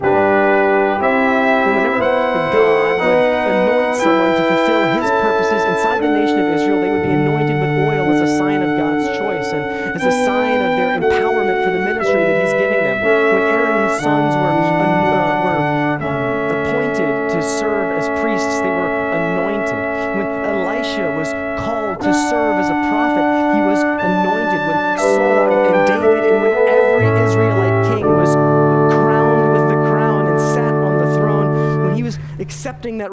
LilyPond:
<<
  \new Staff \with { instrumentName = "trumpet" } { \time 4/4 \tempo 4 = 60 b'4 e''4 fis''2 | g''4 a''4 fis''2~ | fis''2 g''4 fis''4 | e''2 fis''2 |
e''1~ | e''2 fis''2 | a''4 e''8 fis''16 g''16 e''2 | d''1 | }
  \new Staff \with { instrumentName = "horn" } { \time 4/4 g'2 c''4 b'4~ | b'4 a'2.~ | a'2 b'4 fis'4 | b'4 a'2.~ |
a'1~ | a'1~ | a'4 b'4 a'4. g'8 | fis'1 | }
  \new Staff \with { instrumentName = "trombone" } { \time 4/4 d'4 e'2 dis'4 | e'2 d'2~ | d'1~ | d'4 cis'4 d'2 |
cis'1~ | cis'2 d'2~ | d'2~ d'8 b8 cis'4 | a1 | }
  \new Staff \with { instrumentName = "tuba" } { \time 4/4 g4 c'4 b8 a8 b4 | e'4 cis'4 d'4 d4 | d'4 cis'4 b4 a4 | g4 a4 d8 e8 fis8 d8 |
a1~ | a2 d'2 | fis4 g4 a4 a,4 | d1 | }
>>